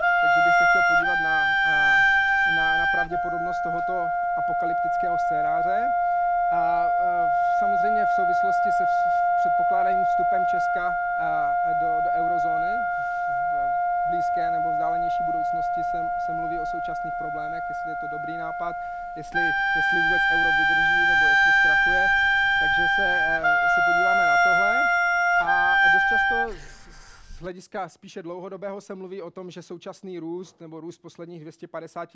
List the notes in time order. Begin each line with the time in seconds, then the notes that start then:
0.00 F5
1.02 G5
3.07 F5
19.33 G5
23.41 F5
25.45 G5